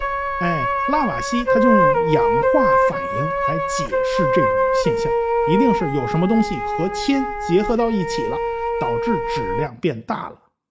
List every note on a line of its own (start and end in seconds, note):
0.00 1.45 C#5
1.46 1.94 C5
1.94 2.42 A#4
2.42 2.90 C5
2.91 3.88 C#5
3.91 4.83 C5
4.83 5.79 A#4
5.79 7.73 G#4
7.77 9.67 A#4